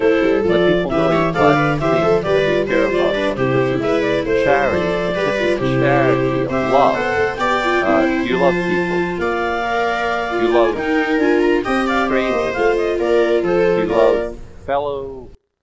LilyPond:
<<
  \new Staff \with { instrumentName = "clarinet" } { \time 4/4 \tempo 4 = 134 c''4 d''4 e''4 f''4 | e''4 d''4 c''8 d''4 c''8~ | c''8 e''8 d''8 c''4 d''4.~ | d''8 c''2 e''4 fis''8~ |
fis''8 g''2 a''4.~ | a''8 f''2. g''16 gis''16 | g''4 gis''8 ais''8 g''8 f''8 dis''4 | f''8 dis''8 d''4 c''4 d''4 | }
  \new Staff \with { instrumentName = "viola" } { \time 4/4 a'2 b'8 cis''8 d''4 | g'8 a'8 b'4 c''4 b'8 g'8~ | g'8 b'4 c''2 b'8~ | b'8 g'2 c''4.~ |
c''8 d''4 c''2~ c''8~ | c''8 d''2.~ d''8 | ais'2 dis''8 d''8 c''4~ | c''4 ais'4 a'4 ais'4 | }
  \new Staff \with { instrumentName = "viola" } { \time 4/4 e'4 f'4 g'4 a'8 b'8 | c''4 g'8 f'8 e'8 f'8 d'8 e'8~ | e'2~ e'8 a'4 g'8 | f'8 e'2 g'4 a'8~ |
a'8 g'8 f'8 e'4 f'4.~ | f'4. ais'4. f'4 | dis'4 f'4 g'2 | f'1 | }
  \new Staff \with { instrumentName = "tuba" } { \time 4/4 a8 g8 f4 e4 d4 | e8 f8 g2~ g8 c8~ | c8 gis4 a8 g8 f4 g8~ | g8 c2 c'4 b8 |
a8 b4 c'4 f4.~ | f8 ais2.~ ais8 | dis'4 d'4 c'4. ais8 | a4 ais4 f4 ais4 | }
>>